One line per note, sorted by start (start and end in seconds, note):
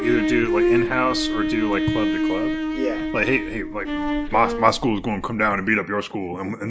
0.00 0.43 D#4
0.46 0.89 F4
0.89 3.85 D#4
3.85 4.28 D4
4.32 4.75 A#3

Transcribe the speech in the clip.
Either do like in house or do like club to club. yeah. Like, hey, hey, like my my school is going to come down and beat up your school, and, and